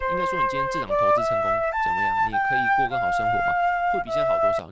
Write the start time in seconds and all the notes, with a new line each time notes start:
0.00 C5
0.89 D5
1.17 E5
1.72 A5
2.32 G5
2.90 F5
4.06 E5